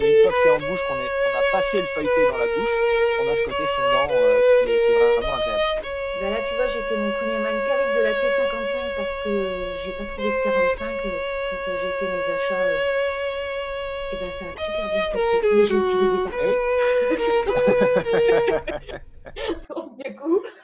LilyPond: \new Staff \with { instrumentName = "violin" } { \time 4/4 \tempo 4 = 103 a'8 b'8 cis''2~ cis''8 b'8 | ais'2 cis''4 b'4 | ais'4 dis''4 cis''2~ | cis''1~ |
cis''4. c''4 cis''4.~ | cis''1~ | cis''4 dis''4 ais'8 gis'8 fis'4 | b'4. ais'8 b'4 ais'4 | }